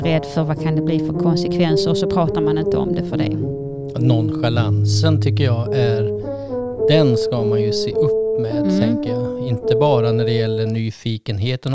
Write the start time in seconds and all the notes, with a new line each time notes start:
0.00 C#3
0.56 D#3
1.13 F3
1.67 G3
2.26 G#3
2.59 G3
2.85 F3
3.10 D#3
3.40 C#3
3.96 D#3
4.53 G#2
5.64 G#3
6.23 C#4
6.48 B3
6.77 A3
7.35 G#3
7.92 A3
8.49 D4
9.05 B3
9.62 A3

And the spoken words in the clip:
rädd för vad kan det bli för konsekvenser och så pratar man inte om det för det. Mm. Nonchalansen tycker jag är, den ska man ju se upp med Mm. tänker jag. Inte bara när det gäller nyfikenheten